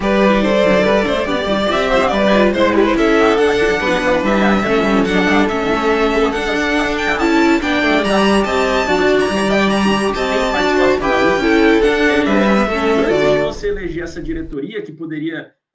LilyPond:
<<
  \new Staff \with { instrumentName = "violin" } { \time 4/4 \tempo 4 = 142 d''1 | e''4 d''4 c''8 g16 c''16 e''4 | fis''2 e''2 | fis''4 e''2 fis''4~ |
fis''8 g''8 a''4 g''4 ais''4 | a''4.~ a''16 ais''8. g''8 ais''4 | a''2 g''2 | fis''4 e''2 d''4 | }
  \new Staff \with { instrumentName = "violin" } { \time 4/4 b'4 c''4 b'8 c''8 d''4~ | d''8 c''8 b'4 c''8 b'8 a'4~ | a'4 b'2 a'4~ | a'1~ |
a'2 d''2 | dis''4 d''2. | dis''4 d''8 c''8 b'4 a'4~ | a'4 b'4 a'2 | }
  \new Staff \with { instrumentName = "viola" } { \time 4/4 g'4 a'2 g'4~ | g'4. f'8 e'2 | d'2. cis'4 | d'4 cis'2 d'4~ |
d'4 e'4 d'4 g'4~ | g'4 fis'4 g'2~ | g'4 fis'4 g'4 e'4 | d'4. cis'16 b16 cis'4 fis'4 | }
  \new Staff \with { instrumentName = "cello" } { \time 4/4 g4. fis8 g8 a8 b8 g8 | c'4 g4 gis4 cis'4 | d'4 b4 g4 a8 g8 | fis8 g8 a2 d'4~ |
d'4 cis'4 b8 a8 g4 | c'4 d'4 g2 | c'4 d'4 e'4 cis'4 | d'4 g4 a4 d4 | }
>>